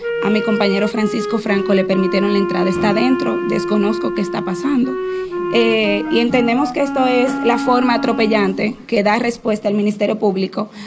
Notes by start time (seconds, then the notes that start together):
0.00 A#4
0.92 G#4
1.44 F#4
1.89 F4
4.80 F#4
5.27 F4
5.79 D#4
6.26 C#4
6.49 B3
6.75 C#4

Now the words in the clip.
a mi compañero Francisco Franco le permitieron la entrada. Está dentro, desconozco qué está pasando. Eh, y entendemos que esto es la forma atropellante que da respuesta el Ministerio Público